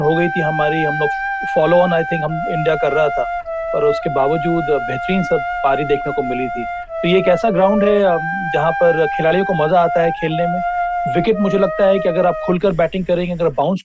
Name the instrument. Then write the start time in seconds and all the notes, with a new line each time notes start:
flute
0.00 G5
2.28 F5
3.44 E5
4.01 F5
6.87 E5
7.44 D5
8.03 G5
9.73 F5
10.01 G5
10.14 G#5
10.29 F5
11.31 D#5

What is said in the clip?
हो गई थी हमारी हम लोग फॉलो ऑन आई थिंक हम इंडिया कर रहा था। पर उसके बावजूद बेहतरीन सब पारी देखने को मिली थी। तो ये एक ऐसा ग्राउंड है जहाँ पर खिलाड़ियों को मज़ा आता है खेलने में। विकेट मुझे लगता है कि अगर आप खुलकर बैटिंग करेंगे अगर बाउंस